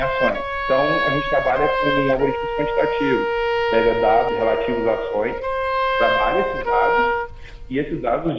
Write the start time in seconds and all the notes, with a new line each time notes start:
0.00 C5
0.33 C#5
1.54 C5
2.18 A#4
5.41 C5
6.65 A#4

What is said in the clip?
ações. Então, a gente trabalha com algoritmos quantitativos, pega dados relativos a ações, trabalha esses dados e esses dados